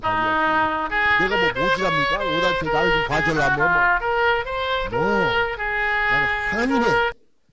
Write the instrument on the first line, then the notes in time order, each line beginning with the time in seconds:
oboe
0.02 D#4
0.89 G#4
1.30 A#4
1.55 C5
1.77 C#5
2.19 C5
2.65 A#4
3.09 G#4
3.35 F#4
3.58 F4
4.00 A#4
4.45 C5
4.91 A#4
5.57 G#4
6.69 A#4